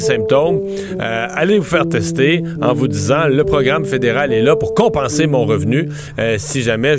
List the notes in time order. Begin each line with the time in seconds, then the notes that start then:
0.00 A3
0.45 G3
0.88 F#3
1.71 E3
2.55 D3
3.41 G3
4.26 A3
5.08 D3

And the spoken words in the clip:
symptômes. Euh, allez vous faire tester en vous disant le programme fédéral est là pour compenser mon revenu euh, si jamais